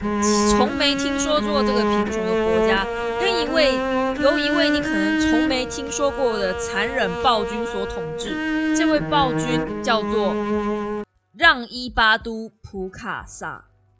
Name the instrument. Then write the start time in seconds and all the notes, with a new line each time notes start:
cello
0.01 G#3
0.67 C#4
1.38 G#3
2.08 A3
2.77 A#3
3.47 C4
4.16 D4
4.83 D#4
5.50 A#3
8.27 D#4
8.99 D#3
9.67 G#3